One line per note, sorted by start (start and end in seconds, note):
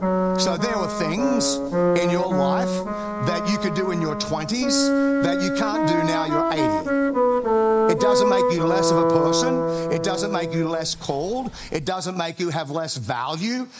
0.00 0.57 F#3
0.57 1.14 G#3
1.16 1.71 C#3
1.71 2.28 F3
2.28 2.84 F#3
2.84 4.55 G#3
4.60 5.71 C#4
5.71 6.28 D#4
6.28 6.54 E4
6.54 6.83 D#4
6.84 7.12 C#4
7.12 7.41 B3
7.43 7.96 A3
7.96 8.54 B3
8.56 10.85 E3